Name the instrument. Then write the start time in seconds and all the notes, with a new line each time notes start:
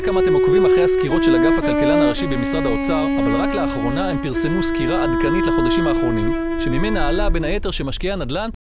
viola
0.00 F#4
1.09 E4
1.61 D4
2.16 C#4
4.33 E4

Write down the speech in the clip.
כמה אתם עוקבים אחרי הסקירות של אגף הכלכלן הראשי במשרד האוצר, אבל רק לאחרונה הם פרסמו סקירה עדכנית לחודשים האחרונים, שממנה עלה בין היתר שמשקיעי הנדל"ן